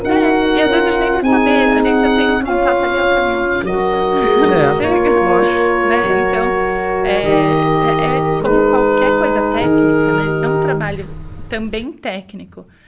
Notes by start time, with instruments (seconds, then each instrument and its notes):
0.00 tuba D#4, saxophone F#4, horn A#4, oboe F#5
0.64 tuba C#4, saxophone F4
1.21 tuba C4, saxophone D#4, horn G#4, oboe G#5
1.84 oboe F#5
2.40 tuba C#4, saxophone F4, horn C#5, oboe F5
3.62 tuba F#3, saxophone F#4, horn A#4, oboe D#5
4.21 tuba G#3
4.82 tuba A#3, saxophone F4, oboe C#5
6.02 tuba F#3, saxophone F#4
7.22 tuba D#3, saxophone G4, oboe D#5
8.39 tuba G#3, saxophone D#4, oboe B4
9.02 horn G#4
9.61 tuba D#3, oboe A#4
10.23 horn G4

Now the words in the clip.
É, e às vezes ele nem vai saber. A gente já tem o contato ali, ó, caminhão pipa, pá. É. Chega, Lógico. né? Então, é, é, é como qualquer coisa técnica, né? É um trabalho também técnico.